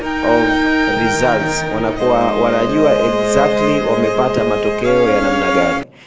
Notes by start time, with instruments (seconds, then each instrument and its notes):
0.00 cello D#4, viola D#4, violin A#4 G5
1.01 cello D#3
1.96 cello G#3, violin C5 D#5
2.95 viola G#4
4.84 cello C#4, violin C#5 F5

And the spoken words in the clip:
of results. Wanakuwa wanajua exactly wamepata matokeo ya namna gani